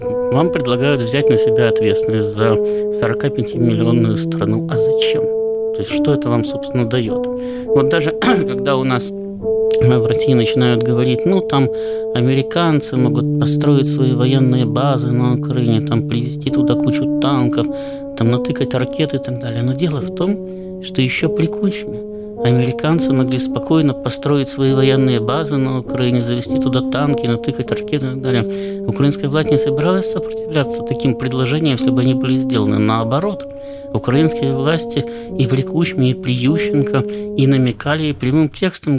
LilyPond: \new Staff \with { instrumentName = "tuba" } { \time 4/4 \tempo 4 = 51 b4 a4 gis4 e4 | a4 d'8 cis'8 b8 a8 g4 | a2. d4~ | d2 d'4 cis'8 b8 |
cis'4 fis4 gis4 ais8 c'8 | cis'4 gis4 cis'8 c'8 ais8 gis8 | g4 a4 ais4 c'4 | cis'4 ais4 fis4 gis4 | }